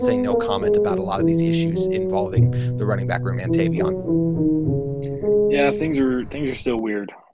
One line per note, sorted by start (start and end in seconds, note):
0.00 0.29 B3
0.30 0.59 A#3
0.60 0.88 G#3
0.88 1.16 F#3
1.18 1.73 E3
1.73 2.31 F#3
2.35 3.46 B2
3.46 3.75 E3
3.77 4.05 F#3
4.06 4.35 E3
4.35 4.64 D#3
4.66 5.21 C#3
5.21 5.78 G#3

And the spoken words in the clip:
say no comment about a lot of these issues involving the running back room and Tavion. Yeah, things are things are still weird.